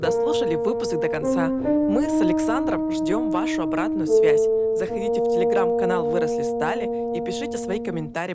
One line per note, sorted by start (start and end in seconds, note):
0.02 1.22 A#3
1.22 1.62 C4
1.64 2.03 D4
2.03 4.06 D#4
4.06 4.88 A3
4.88 8.14 A#3